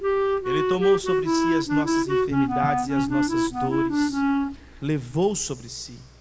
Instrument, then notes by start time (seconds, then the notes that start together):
clarinet
0.00 G4
0.41 F#4
0.78 G4
1.03 F#4
1.22 E4
1.65 D4
1.84 E4
2.06 F#4
2.27 C#4
2.47 B3
2.86 C#4
3.07 D4
3.28 E4
3.50 B3
3.69 E4
3.89 D4
4.09 C#4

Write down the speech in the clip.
Ele tomou sobre si as nossas enfermidades e as nossas dores, levou sobre si.